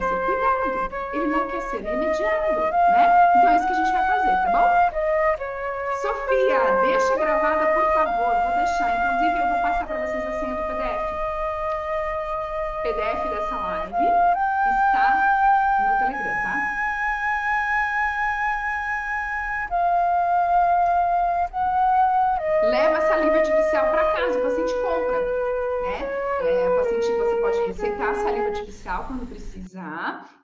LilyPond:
\new Staff \with { instrumentName = "flute" } { \time 4/4 \tempo 4 = 67 c''4 cis''4 dis''4 f''4 | fis''4 f''8 dis''8 cis''4 c''4 | dis''4 f''2 dis''4~ | dis''2.~ dis''8 f''8 |
g''2 gis''2~ | gis''2 f''2 | fis''4 dis''2 b'4~ | b'4 cis''8 b'8 ais'4 gis'4 | }